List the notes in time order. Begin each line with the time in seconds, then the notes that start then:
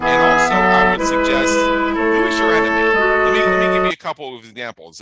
0.00 E3 B3 G#4 E5
0.49 F#3 A4
0.96 G#3 E4 B4
1.94 A3 A4 C#5
2.93 G#3 F#4 D#5
3.44 F#3